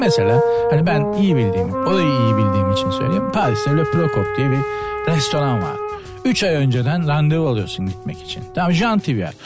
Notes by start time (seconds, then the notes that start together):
0.00 A#3
0.84 G#3
1.24 A#3
1.68 C4
3.42 G#4
6.00 F#4